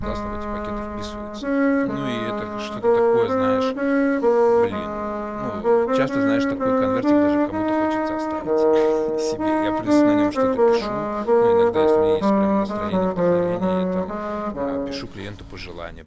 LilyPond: \new Staff \with { instrumentName = "bassoon" } { \time 4/4 \tempo 4 = 128 gis2. cis'4 | gis2 ais4 c'4 | cis'4 ais4 gis2 | ais8 c'8 cis'4 c'4 d'4 |
dis'2 dis2 | dis'4 d'4 c'8 ais8 gis4 | ais4 dis4 g4 gis8 fis8 | f4 fis4 gis4 cis4 | }